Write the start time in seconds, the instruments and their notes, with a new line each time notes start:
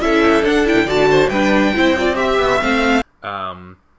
0.00 cello C#4, viola E4, violin A4 E5
0.42 cello D4, viola D4, violin F#5
0.65 viola E4, violin G5
0.85 cello D3, viola F#4, violin D5 A5
1.10 violin C5
1.29 cello G3, viola D4, violin B4 G5
1.74 cello C4, viola E4, violin C5
1.98 viola F4, violin D5
2.14 viola G4, violin E5
2.38 cello B3
2.61 cello A3, viola C4, violin F5